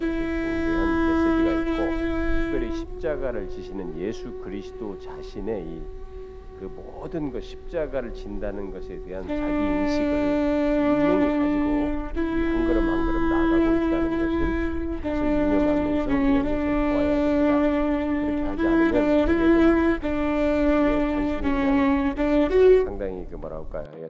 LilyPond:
\new Staff \with { instrumentName = "viola" } { \time 4/4 \tempo 4 = 84 e'1 | fis'1~ | fis'1~ | fis'4 d'2.~ |
d'4 e'2.~ | e'4 d'4. cis'8 d'4~ | d'2 e'8 d'8 e'4 | d'2 cis'4 d'8 fis'8 | }